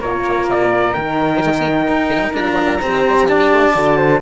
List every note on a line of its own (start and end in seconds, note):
0.00 0.93 A#3
0.00 0.95 F4
0.00 2.80 A#4
0.00 0.47 C#5
0.50 0.93 D5
0.93 1.87 D#3
0.93 2.34 D#4
0.93 2.33 G5
1.87 2.33 D#4
2.33 2.79 D4
2.33 2.81 F4
2.33 3.28 A#5
2.80 3.28 C4
2.80 3.74 G4
2.80 3.27 C5
3.28 3.75 D4
3.28 3.97 D5
3.28 4.20 A5
3.74 4.20 D3
3.74 4.20 F#4
3.97 4.20 C5